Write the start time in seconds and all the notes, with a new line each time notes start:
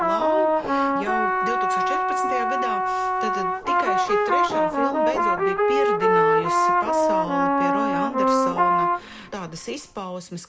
0.00 E4
0.20 D#4
0.66 C#4
1.06 F#4
3.66 F4
3.85 F#4
4.08 G#4
4.29 F4
4.51 D#4
4.72 C#4
4.93 D#4
5.16 F4
5.38 G4
5.57 G#4
6.00 A4
6.43 F4
6.86 D#4
7.26 C#4
8.12 C4
8.57 F4